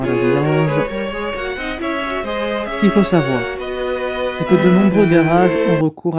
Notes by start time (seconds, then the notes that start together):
0.02 C#4 F4 G#4 C#5
0.21 B3
0.43 A#3 F#4 A#4
0.65 G#3 G#4 B4
0.88 G3 A#4 C#5
1.11 G#3 G#4
1.35 A#3 F#4 F#5
1.56 C4 D#4 D#5
1.78 C#4 E4 C#5 E5
2.06 F#4
2.23 G#3 G#4 C5 D#5
2.65 C#4 C#5 E5
3.13 A#3 F#4 F#5
3.58 B3 B4 D#5
4.46 G3 B3 E5
4.72 F#3
4.91 E3 E4 G5
5.34 A3 A4 C5